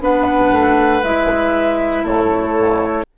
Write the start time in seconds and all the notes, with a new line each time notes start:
0.00 B3 D4 B4 F#5
0.51 A3
1.02 G#3 E4 E5
2.03 A3 A4 C#5